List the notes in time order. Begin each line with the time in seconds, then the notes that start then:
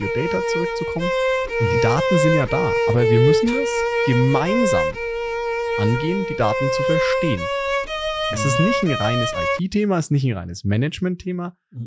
0.00 A#4
0.98 C5
1.48 A#4
1.96 C5
2.47 A#4
2.98 A4
3.45 A#4
4.43 C5
4.93 A#4
6.40 C5
7.37 C#5
7.86 D#5
8.36 C#5
8.85 D#5
9.34 C#5